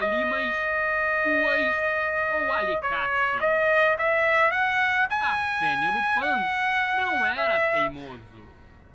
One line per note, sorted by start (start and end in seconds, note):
0.00 2.82 D#5
2.82 3.39 C#5
3.40 3.97 D#5
3.98 4.51 E5
4.51 5.07 F#5
5.09 6.21 G#5
6.21 7.35 F#5
7.36 7.93 E5